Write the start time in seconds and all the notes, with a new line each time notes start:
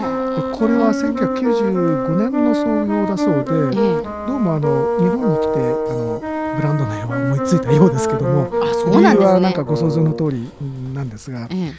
0.00 C4
0.57 C#4
1.13 C4
1.43 A#3
1.73 C4
2.31 D4
2.87 D#4
3.16 D4
3.45 C4
3.74 A#3
4.03 G#3
4.61 A#3
5.18 D#3
6.20 D#4
7.08 C#4
7.35 C4
7.65 A#3
7.93 A3
8.20 F3
8.50 A#3
9.07 F3
9.65 A#2